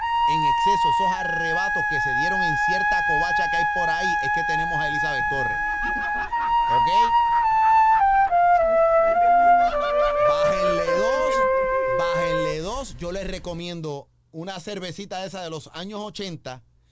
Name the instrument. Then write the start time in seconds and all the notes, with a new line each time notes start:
flute
0.00 A#5
1.15 G#5
6.30 A#5
7.43 A5
7.99 G5
8.29 F5
8.57 E5
9.14 F5
9.71 D5
10.85 C5